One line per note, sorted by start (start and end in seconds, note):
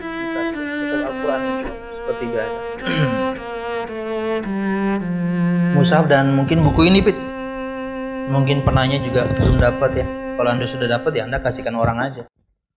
0.00 0.54 E4
0.54 1.07 D4
1.07 1.62 C4
1.67 2.78 A#3
2.80 3.36 C4
3.36 3.87 A#3
3.87 4.43 A3
4.44 5.00 G3
5.00 6.11 F3
6.11 11.66 C4